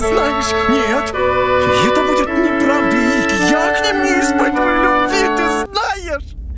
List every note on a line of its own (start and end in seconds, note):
0.00 1.14 A3
0.00 1.12 A4
0.00 1.13 C#5
0.00 1.12 E5
1.12 2.26 B3
1.12 2.26 F#4
1.12 2.25 B4
1.12 2.26 D5
2.25 3.37 C#4
2.25 3.39 E4
2.25 4.52 A4
2.25 3.39 E5
3.37 3.94 D4
3.37 5.66 D4
3.37 5.66 F#5
3.96 4.52 C#4
4.52 5.09 B3
4.52 5.08 D5
5.08 5.65 A3
5.08 5.65 C#5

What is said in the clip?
знаешь. Нет, и это будет неправда, и я к ним не испытываю любви, ты знаешь.